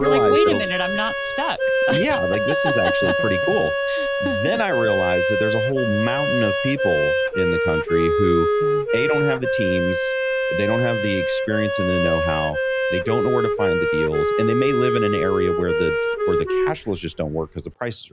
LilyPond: \new Staff \with { instrumentName = "clarinet" } { \time 4/4 \tempo 4 = 115 gis'4 cis''2 c''4 | cis''1~ | cis''4 c''2 cis''4~ | cis''4 c''4 ais'4 gis'4~ |
gis'4 ais'4 c''2~ | c''2 cis''2 | c''4 gis'4 ais'4 gis'4~ | gis'2 ais'4 gis'8 fis'8 | }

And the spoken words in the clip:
realized, like, wait a minute, I'm not stuck. yeah, like this is actually pretty cool. then I realized that there's a whole mountain of people in the country who yeah. a don't have the teams, they don't have the experience and the know-how, they don't know where to find the deals, and they may live in an area where the where the cash flows just don't work because the prices